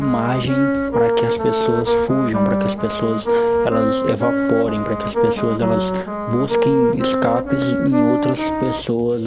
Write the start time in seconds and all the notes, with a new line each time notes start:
0.00 G#3
0.45 C#4
0.91 A#3
1.37 A3
1.85 A#3
2.07 G#3
2.32 G3
2.76 G#3
3.24 A#3
3.69 C4
4.19 C#4
4.66 G#3
5.14 A#3
5.35 G#3
5.60 F#3
6.05 G#3
6.48 A#3
6.98 C4
7.44 C#4
7.90 D4
8.37 D#4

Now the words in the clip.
margem para que as pessoas fujam, para que as pessoas elas evaporem, para que as pessoas elas busquem escapes em outras pessoas